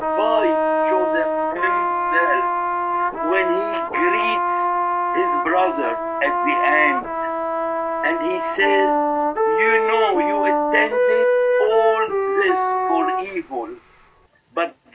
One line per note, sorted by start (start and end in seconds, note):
0.00 1.56 D#4
1.56 3.12 F4
3.13 3.91 E4
3.92 5.47 F4
5.47 6.24 E4
6.24 7.02 F4
7.03 8.59 E4
8.60 9.35 D4
9.35 10.13 A4
10.13 10.91 D4
10.91 11.68 B4
11.69 12.08 A4
12.08 12.47 G4
12.47 13.25 F#4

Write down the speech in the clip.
by Joseph himself when he greets his brothers at the end. And he says, You know, you attended all this for evil, but